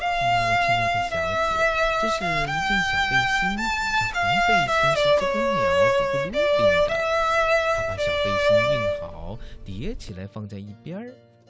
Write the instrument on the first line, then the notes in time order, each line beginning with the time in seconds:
violin
0.00 F5
1.10 E5
2.20 F5
2.47 G5
3.57 A5
4.14 F5
4.67 E5
4.95 D5
5.19 C#5
6.33 D5
6.88 E5
7.97 D5